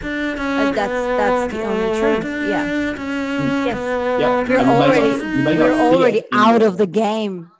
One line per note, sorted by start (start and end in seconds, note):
0.02 0.37 D4
0.37 0.74 C#4
0.75 1.49 B3
1.51 2.22 A3
2.22 2.96 D4
2.96 3.70 C#4
3.72 4.46 B3
4.46 5.19 C#4
5.19 5.93 D#4